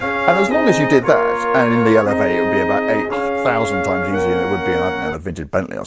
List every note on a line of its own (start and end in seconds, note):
0.00 0.51 C#4
0.00 0.50 C#4
0.00 1.02 G#4
0.00 0.50 F5
0.50 1.03 C4
0.50 1.02 D#4
0.50 1.02 D#5
1.02 2.04 A#3
1.02 2.05 F4
1.02 2.06 A#4
1.02 2.07 C#5
2.04 3.08 C4
2.04 3.08 D#4
2.04 4.13 G#4
2.04 3.10 D#5
3.08 5.14 C#4
3.08 4.10 C#4
3.08 4.13 F5
4.10 5.14 A#3
4.10 5.14 A#4
4.10 5.14 F#5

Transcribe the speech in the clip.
And as long as you did that, and in the LFA it would be about 8,000 times easier than it would be in, I don't know, a vintage Bentley or